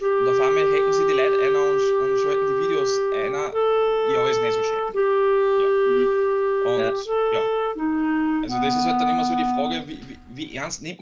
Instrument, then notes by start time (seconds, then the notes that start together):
clarinet
0.00 G4
3.52 A4
4.93 G4
7.05 A4
7.75 D#4
8.45 B3